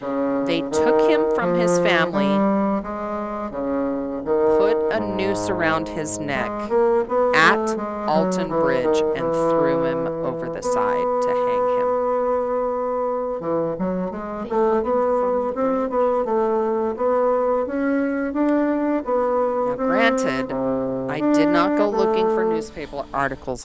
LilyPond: \new Staff \with { instrumentName = "bassoon" } { \time 4/4 \tempo 4 = 85 cis4 dis4 f4 g4 | gis4 cis4 dis4 gis,4~ | gis,4 gis8 ais8 b8 a8 gis8 fis8 | e8 dis8 e2 b4~ |
b2. e8 fis8 | gis8 a8 b4 c'8 b8 a4 | b4 cis'4 d'4 b4 | c'4 c4 d'4 a4 | }